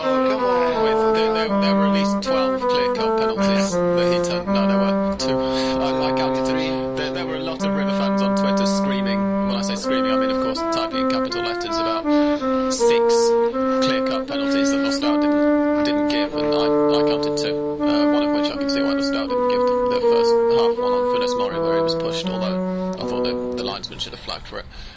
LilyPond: \new Staff \with { instrumentName = "bassoon" } { \time 4/4 \tempo 4 = 81 c'8 b8 a4 g4 c'8 b8 | a8 g8 f4 g4 c4~ | c2~ c16 g4.~ g16~ | g4~ g16 c'4 e'8 c'8 f'8 e'16~ |
e'16 d'8 c'8 ais4 c'4 cis'8.~ | cis'16 d'4.~ d'16 d2 | d'4 cis'4 b4 ais4 | b4 e4 fis4 b,4 | }